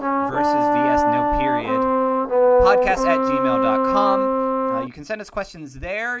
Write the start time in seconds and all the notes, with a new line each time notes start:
0.00 C#4
0.34 D4
1.66 C4
2.28 B3
2.96 C4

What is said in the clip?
versus vs no period podcast at gmail.com. Uh, you can send us questions there.